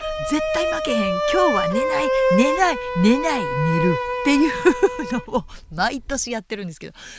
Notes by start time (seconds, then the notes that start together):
0.00 D#5
0.87 D5
1.72 C5
2.61 B4